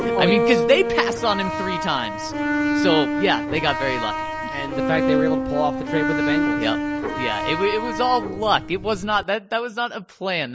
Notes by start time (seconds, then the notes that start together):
0.00 A#3
1.17 D#4
2.32 D4
3.54 D#4
4.70 C4
5.86 D4
7.05 D#4